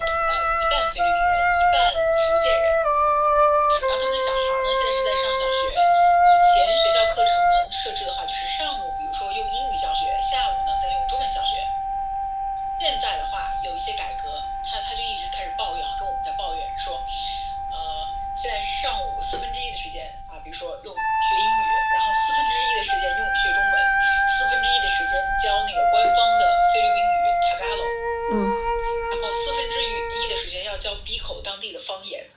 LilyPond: \new Staff \with { instrumentName = "flute" } { \time 4/4 \tempo 4 = 63 e''4 f''4 e''4 d''4 | c''2 f''4 e''8 f''8 | g''1~ | g''1~ |
g''1~ | g''2 a''2 | g''2. f''4~ | f''4 ais'2. | }